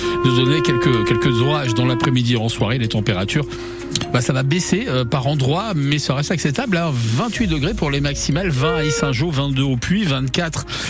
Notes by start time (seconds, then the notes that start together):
0.00 F4
1.63 E4
2.16 F4
8.60 A#4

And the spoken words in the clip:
nous donner quelques quelques orages dans l'après-midi et en soirée. Les températures, bah, ça va baisser euh, par endroits, mais ça reste acceptable. Hein. 28 degrés pour les maximales, 20 à Issingeau, 22 au Puy, 24